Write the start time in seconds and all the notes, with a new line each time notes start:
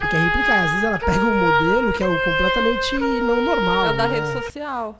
0.00 G#4
1.01 A#4
2.00 C5
3.00 A#4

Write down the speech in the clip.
e quer replicar. Às vezes ela pega um modelo que é o completamente não normal. é o da né? rede social.